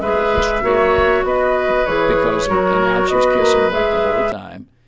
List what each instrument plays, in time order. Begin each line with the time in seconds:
0.00 bassoon G#3, clarinet G#4, oboe B4, flute E5
0.62 bassoon A#3, clarinet F#4, oboe C#5
1.23 bassoon B3, oboe B4, flute D#5
1.85 bassoon E3, clarinet G#4, flute C#5
2.48 bassoon F#3, clarinet F#4, oboe A#4
3.08 bassoon B3, oboe B4, flute D#5
3.39 bassoon A#3
3.70 bassoon G#3, clarinet G#4, flute E5